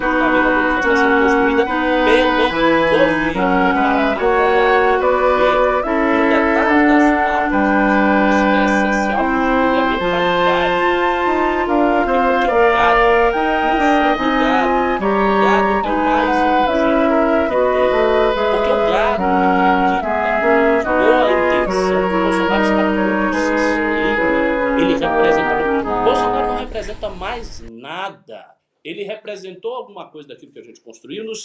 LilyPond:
<<
  \new Staff \with { instrumentName = "flute" } { \time 4/4 \tempo 4 = 72 b'4 fis''2 gis''4 | fis''8. e''16 fis''4 d''4 e''4 | fis''4 g''2. | a''2 f''2 |
g''4 gis''4 ais''4 gis''8 fis''8 | e''4 dis''4 e''4 fis''4 | e''4 dis''4 cis''4 dis''8 cis''8 | b'8 ais'8 b'4 ais'4 gis'4 | }
  \new Staff \with { instrumentName = "oboe" } { \time 4/4 fis'2 b'2 | ais'8 b'8 cis''4 b'4 a'4~ | a'4 b'2 c''4~ | c''2 ais'8 c''8 d''4 |
dis''2 cis''4 b'4~ | b'8 ais'8 b'2 ais'4 | gis'4 fis'8 gis'8 ais'2 | gis'2 g'4 dis'4 | }
  \new Staff \with { instrumentName = "clarinet" } { \time 4/4 dis'4 cis'4 dis'4 e'8 dis'8 | cis'4 fis'2 e'4 | d'2. e'4 | f'2. ais'4~ |
ais'4 dis'8 f'8 g'4 dis'4 | e'4 fis'4 gis'4 cis'4 | b8 cis'8 dis'8 f'8 fis'8 e'8 dis'4~ | dis'4 e'8 cis'8 ais8 b16 cis'16 b4 | }
  \new Staff \with { instrumentName = "bassoon" } { \time 4/4 b4 ais4 b4 e4 | fis8 gis8 ais4 b4 cis'4 | d'4 g2 c'4 | f4 f'8 dis'8 d'8 c'8 ais4 |
dis'8 d'8 c'4 g4 gis4 | cis'4 b8 a8 gis4 fis4 | gis8 ais8 b4 fis4 g4 | gis4 cis4 dis4 gis,4 | }
>>